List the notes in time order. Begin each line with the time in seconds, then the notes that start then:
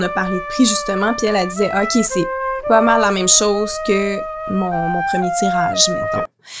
0.00 D5
1.55 E5
2.09 C5
2.62 D5
3.14 D#5
4.71 G5
5.21 F5
5.73 D#5